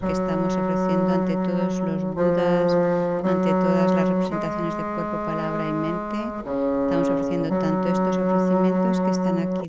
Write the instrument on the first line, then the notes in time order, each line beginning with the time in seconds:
bassoon
0.01 F#3
2.15 F3
3.22 F#3
4.30 G#3
6.44 C#3
7.49 F#3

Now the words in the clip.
que estamos ofreciendo ante todos los Budas, ante todas las representaciones de cuerpo, palabra y mente. Estamos ofreciendo tanto estos ofrecimientos que están aquí